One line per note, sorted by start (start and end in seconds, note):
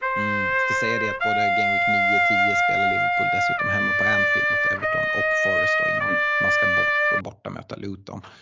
0.01 1.19 C5
1.19 3.57 F5
3.57 4.77 D5
4.81 6.00 D#5
6.00 7.20 D5